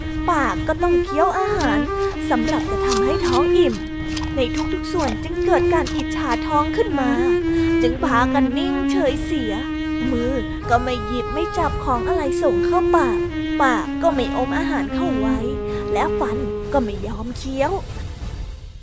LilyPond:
\new Staff \with { instrumentName = "viola" } { \time 4/4 \tempo 4 = 113 dis'4. f'8 g'8 gis'8 d'8 g'8 | dis'4 g'4 f'4 dis'4~ | dis'2 f'4 dis'4~ | dis'4 cis'8 f'8 e'4 c'4 |
cis'4 dis'2. | gis'2~ gis'8 fis'8 f'4~ | f'4 dis'4 cis'2 | c'4 gis2. | }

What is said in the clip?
ปากก็ต้องเคี้ยวอาหารสำหรับจะทำให้ท้องอิ่มในทุกๆส่วนจึงเกิดการอิจฉาท้องขึ้นมาจึงพากันนิ่งเฉยเสียมือก็ไม่หยิบไม่จับของอะไรส่งเข้าปากปากก็ไม่อมอาหารเข้าไว้และฟันก็ไม่ยอมเคี้ยว